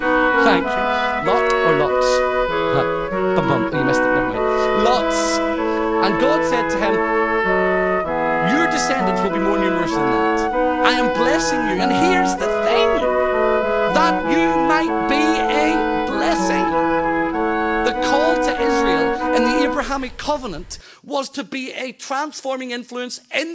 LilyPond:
<<
  \new Staff \with { instrumentName = "flute" } { \time 4/4 \tempo 4 = 97 b'4 e''2 dis''4 | cis''2 b'4 dis''4 | e''4 cis''4 b'4 cis''4 | dis''4 e''2. |
fis''2 gis''4 fis''4 | e''4 dis''4 e''8 fis''8 gis''4 | fis''2 gis''2 | fis''1 | }
  \new Staff \with { instrumentName = "oboe" } { \time 4/4 fis'4 b'4 cis''4 b'4~ | b'4 ais'4 fis'4 b'4~ | b'4. a'4 gis'8 a'4~ | a'4 gis'4. a'8 b'4 |
cis''4 b'2 ais'4 | b'8 cis''8 b'2. | cis''4 b'4. a'8 b'8 gis'8 | cis''4 b'4 cis''4 b'4 | }
  \new Staff \with { instrumentName = "clarinet" } { \time 4/4 dis'8 cis'8 b4 fis'2 | gis'4 fis'8 e'8 dis'4 fis'4 | e'1 | fis'4 b2 e'4~ |
e'4 dis'4 e'8 dis'8 cis'4 | gis'4 fis'4 gis'8 dis'8 e'4~ | e'4 dis'4 e'2~ | e'4 dis'4 cis'4 dis'4 | }
  \new Staff \with { instrumentName = "bassoon" } { \time 4/4 b8 ais8 gis4 ais4 b4 | e4 fis4 b,4 a4 | gis4 a4 e4 a4 | fis4 e4. fis8 gis4 |
a4 b4 e4 fis4 | gis8 ais8 b8 a8 gis8 fis8 e4 | a2 gis8 fis8 e4 | a4 b4 ais4 b4 | }
>>